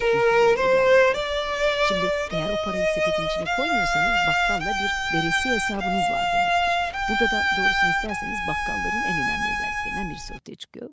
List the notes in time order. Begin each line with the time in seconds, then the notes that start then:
0.00 A#4
0.56 C5
1.14 D5
2.30 D#5
3.45 F5
4.59 G5
5.80 F5
6.92 G5
8.08 G#5